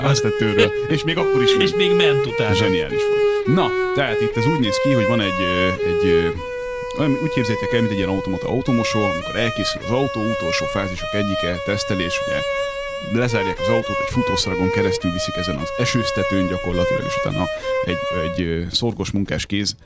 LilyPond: \new Staff \with { instrumentName = "violin" } { \time 4/4 \tempo 4 = 104 gis'2 g'4 gis'4 | ais'4 gis'4 fis'4 gis'8 ais'8 | c''4 cis''4 gis'4 b'4~ | b'2. cis''4 |
dis''4 cis''2 dis''4 | cis''2. ais'8 c''8 | cis''8 b'8 ais'4 dis''4 cis''4~ | cis''4 c''8 cis''8 dis''8 c''8 cis''4 | }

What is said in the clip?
háztetőről. És még akkor is És még ment utána. Zseniális volt. Na, tehát itt ez úgy néz ki, hogy van egy, egy úgy képzeljétek el, mint egy ilyen automata automosó, amikor elkészül az autó, utolsó fázisok egyike, tesztelés, ugye lezárják az autót, egy futószaragon keresztül viszik ezen az esőztetőn gyakorlatilag, és utána egy, egy szorgos munkás kéz